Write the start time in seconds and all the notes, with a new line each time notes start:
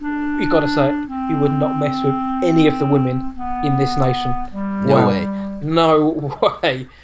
0.00 D4
1.07 C4
3.36 B3
4.50 G3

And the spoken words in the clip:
you got to say it, you would not mess with any of the women in this nation. no Wow. way. No way.